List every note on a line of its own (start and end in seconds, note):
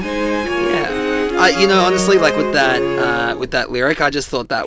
0.00 0.45 G#3
0.00 0.43 D#4
0.00 0.46 C5
0.00 0.86 G#5
0.43 0.86 A#3
0.43 0.86 F4
0.43 0.87 C#5
0.86 1.27 C4
0.86 1.30 D#4
0.86 1.51 G#4
0.86 1.31 F#5
1.27 1.70 C#4
1.27 1.51 F4
1.27 1.74 F5
1.51 1.72 G#4
1.51 2.14 C#5
1.72 2.15 F#3
1.72 2.15 A#4
1.72 2.59 D#5
2.14 2.59 G#3
2.14 2.35 G#4
2.14 2.57 C5
2.35 2.57 F#4
2.58 3.44 C#3
2.58 3.46 F4
2.58 3.44 G#4
2.58 3.45 C#5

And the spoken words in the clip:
yeah, I you know honestly like with that uh, with that lyric, I just thought that